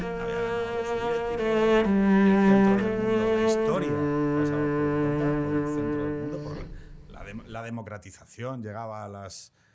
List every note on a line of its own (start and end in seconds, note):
0.00 1.38 A#3
1.38 1.85 A3
1.85 2.78 G3
2.80 3.73 A3
3.73 6.55 D3